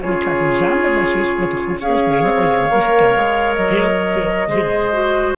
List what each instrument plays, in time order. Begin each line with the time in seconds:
0.00 bassoon C#3, clarinet F4, oboe G#4, flute C#5
1.79 bassoon C#4, clarinet G#4, oboe C#5, flute F5
2.22 bassoon C4
2.70 bassoon A#3, clarinet A#4
3.15 bassoon G#3
3.54 bassoon F#3, flute D#5
4.47 bassoon G#3, clarinet G#4, oboe C5
4.92 clarinet F#4